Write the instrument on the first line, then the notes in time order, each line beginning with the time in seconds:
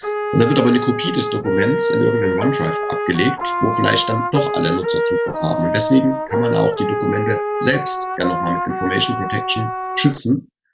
trombone
0.02 G#4
1.44 A#4
2.41 G#4
3.14 F#4
3.40 F4
4.33 G#4
4.82 A#4
5.33 D#4
6.29 A#4
6.76 G#4
7.72 F#4
8.21 F4
8.69 F#4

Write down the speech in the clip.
Und dann wird aber eine Kopie des Dokuments in irgendeinem OneDrive abgelegt, wo vielleicht dann doch alle Nutzer Zugriff haben. Und deswegen kann man auch die Dokumente selbst ja nochmal mit Information Protection schützen